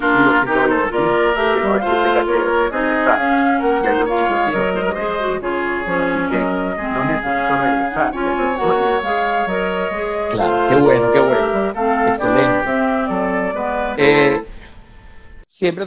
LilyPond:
<<
  \new Staff \with { instrumentName = "flute" } { \time 4/4 \tempo 4 = 133 ais'4. c''8 d''4 e''4 | f''4 cis''4 dis''4 f''4 | fis''4 f''4 dis''2 | cis''2 dis''2 |
f''4. fis''8 gis''4 fis''4 | f''4 dis''2 f''4 | d''4 e''4 f''4 d''4 | e''4 d''2 c''4 | }
  \new Staff \with { instrumentName = "oboe" } { \time 4/4 f'4 g'8 a'8 ais'2 | c''4 ais'4 gis'2 | ais'8 c''8 cis''4. c''16 ais'16 c''4 | gis'2 ais'4 gis'4~ |
gis'2 cis''2~ | cis''2. c''4 | ais'2 a'4 g'4~ | g'4 a'4 b'4 a'4 | }
  \new Staff \with { instrumentName = "clarinet" } { \time 4/4 d'4 dis'4 f'4 g'4 | f'2 dis'4 cis'4~ | cis'8 dis'8 f'4 ais'4 gis'8 fis'8 | f'4 cis'2 c'4 |
cis'4. dis'8 f'4 fis'4 | gis'4 ais'4 gis'4 f'4~ | f'4 g'4 c'4 d'4 | c'2 b4 e'4 | }
  \new Staff \with { instrumentName = "bassoon" } { \time 4/4 ais4 dis4 ais4 a8 g8 | a4 ais4 c'4 cis'4 | ais4. gis8 fis4 gis4 | cis4 f4 fis4 gis4 |
cis2 cis'8 c'8 ais4 | gis4 fis4 gis4 a4 | ais4 a8 g8 a4 b4 | c'4 fis4 gis4 a4 | }
>>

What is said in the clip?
sigo siendo vino tinto, así que no es que tenga que regresar. Ya yo, yo sigo siendo vino tinto. Así que no necesito regresar, ya yo soy vino tinto. Claro, qué bueno, qué bueno. Excelente. Eh, siempre